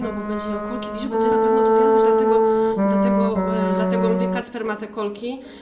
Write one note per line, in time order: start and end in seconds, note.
0.00 1.09 G#3
1.09 2.75 A3
2.75 3.31 G3
3.34 4.41 F#3